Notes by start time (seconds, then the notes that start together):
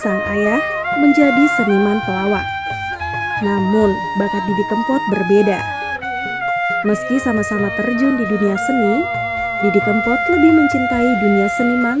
0.00 D#5
0.84 F5
1.68 G5
2.99 G#5
3.42 A#5
5.12 G#5
6.01 F#5
6.41 F5
6.84 D#5
8.54 F5